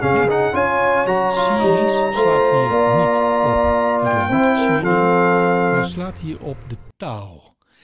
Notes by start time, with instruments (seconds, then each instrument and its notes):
0.00 tuba C#3, trombone C#4, horn G#4, trumpet F5
0.28 trombone D#4, trumpet F#5
0.53 tuba C#4, trombone F4, horn C#5, trumpet G#5
1.05 tuba F#3, trombone F#4, trumpet A#5
1.35 trombone F4
1.58 tuba G3, trombone D#4
2.15 tuba A3, trombone F4, horn C5
2.68 tuba A#3, horn D5
4.04 trumpet G5
4.28 tuba C4, trombone E4, horn C5
4.57 horn A#4
4.81 tuba F3, trombone C4, horn A4, trumpet F5